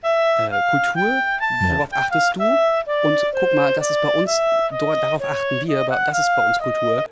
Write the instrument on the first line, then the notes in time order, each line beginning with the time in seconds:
clarinet
0.03 E5
0.50 F5
0.94 G5
1.39 A5
1.91 G5
2.10 F5
2.38 E5
2.86 D5
3.33 C5
3.79 D5
4.25 E5
4.70 D#5
5.19 C#5
5.67 D#5
5.89 F#5
6.12 F5
6.59 D#5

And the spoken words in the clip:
äh, Kultur, worauf ja. achtest du? Und guck mal, das ist bei uns, dort, darauf achten wir, aber das ist bei uns Kultur.